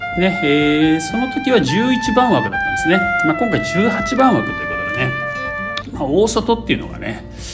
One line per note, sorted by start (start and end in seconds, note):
0.00 0.80 F5
0.80 1.64 G5
1.67 2.50 A5
2.51 2.92 G5
2.92 3.33 F5
3.33 4.16 E5
4.16 5.82 D5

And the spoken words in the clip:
ねえー、その時は11番枠だったんですね、まあ、今回18番枠ということでね、まあ、大外っていうのがね